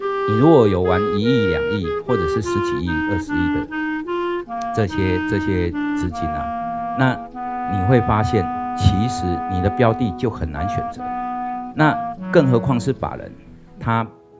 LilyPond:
\new Staff \with { instrumentName = "clarinet" } { \time 4/4 \tempo 4 = 148 g'2 gis'4 ais'4~ | ais'8 gis'8 g'4 f'4 dis'4 | d'4 dis'4 f'4 ais4 | dis'2 d'4 ais4~ |
ais2 b2~ | b1~ | b2 ais4 b4~ | b4 ais4 fis2 | }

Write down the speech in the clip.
你如果有玩一亿、两亿，或者是十几亿、二十亿的这些这些资金啊，那你会发现，其实你的标的就很难选择。那更何况是法人，他